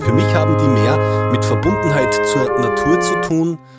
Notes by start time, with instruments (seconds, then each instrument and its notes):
0.00 tuba G#2, trombone C4, horn D#4, trumpet G#4
1.63 tuba G#3, trombone D#4, horn G#4, trumpet C5
2.46 tuba G3, trombone F4, trumpet D5
2.89 tuba F3